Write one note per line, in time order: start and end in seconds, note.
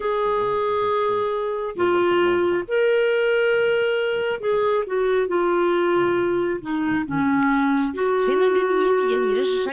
0.00 1.75 G#4
1.76 2.64 F4
2.67 4.40 A#4
4.40 4.84 G#4
4.86 5.27 F#4
5.27 6.60 F4
6.61 7.05 D#4
7.06 7.93 C#4
7.93 9.69 F#4